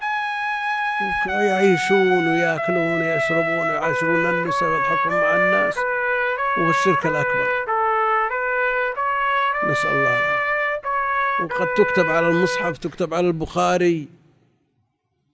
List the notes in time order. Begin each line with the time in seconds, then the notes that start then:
0.00 G#5
1.28 F#5
2.56 E5
3.81 B4
4.45 C#5
5.09 D5
5.76 B4
6.37 C#5
7.02 B4
7.67 A4
8.29 B4
8.95 C#5
9.53 D5
10.83 C#5
11.50 B4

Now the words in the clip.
ويعيشون ويأكلون ويشربون ويعاشرون النساء ويضحكون مع الناس. وهو الشرك الأكبر. نسأل الله العافية. وقد تكتب على المصحف تكتب على البخاري.